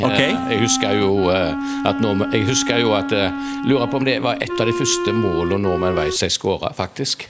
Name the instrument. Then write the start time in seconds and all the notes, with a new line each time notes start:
clarinet
0.00 C4
1.13 C#4
4.46 F4
5.61 F#4